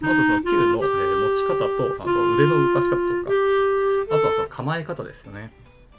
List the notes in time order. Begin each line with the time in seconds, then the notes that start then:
0.01 D#4
0.42 F4
0.78 G4
2.04 F4
3.26 G4
4.06 A4